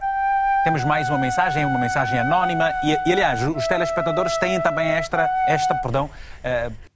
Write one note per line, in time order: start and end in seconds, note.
0.00 0.76 G5
0.76 3.49 F#5
3.53 5.09 E5
5.09 5.87 F#5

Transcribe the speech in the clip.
Temos mais uma mensagem, uma mensagem anónima, e, e aliás, os telespectadores têm também esta, esta perdão, uh,